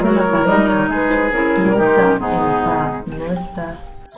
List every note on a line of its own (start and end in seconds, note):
0.00 0.43 F#3
0.00 0.26 F#4
0.00 0.89 A#4
0.06 0.46 C#5
0.28 0.47 E4
0.46 0.89 G3
0.46 1.32 D#4
0.46 0.67 D#5
0.67 0.88 C#5
0.89 1.31 G#3
0.89 1.76 G#4
0.89 1.31 B4
1.31 1.74 C#3
1.31 1.75 E4
1.31 2.18 A#4
1.76 2.19 D#3
1.76 1.97 D#4
1.76 2.20 G4
1.97 2.18 C#4
2.18 3.06 G#2
2.18 3.04 B3
2.18 3.06 D#4
2.18 3.06 G#4